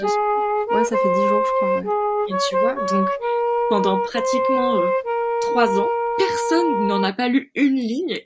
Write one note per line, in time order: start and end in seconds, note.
0.01 0.66 G#4
0.66 0.89 A#4
0.91 1.82 C5
1.82 2.28 G#4
2.28 2.50 C#5
2.51 2.73 C5
2.73 3.19 C#5
3.19 4.10 A#4
4.13 5.03 C5
5.03 7.10 A#4